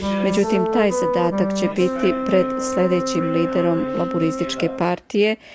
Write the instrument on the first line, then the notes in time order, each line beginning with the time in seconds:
bassoon
0.00 G3
0.41 A3
0.88 B3
1.30 G3
1.76 C4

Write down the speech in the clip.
Međutim, taj zadatak će biti pred sledećim liderom laborističke partije,